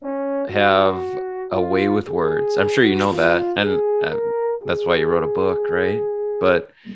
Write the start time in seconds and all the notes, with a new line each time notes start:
0.01 C#4
0.48 F#4
1.51 F4
2.06 G#4
2.81 F#4
3.10 F4
3.59 G#4
4.09 A#4
4.61 G#4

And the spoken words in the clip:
have a way with words. I'm sure you know that. And uh, that's why you wrote a book, right? But